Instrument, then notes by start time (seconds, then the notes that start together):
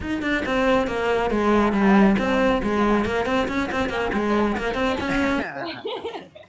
cello
0.00 D#4
0.22 D4
0.45 C4
0.87 A#3
1.30 G#3
1.72 G3
2.18 C4
2.62 G#3
3.05 A#3
3.25 C4
3.48 C#4
3.71 C4
3.89 A#3
4.13 G#3
4.57 A#3
4.74 C4
5.00 C#4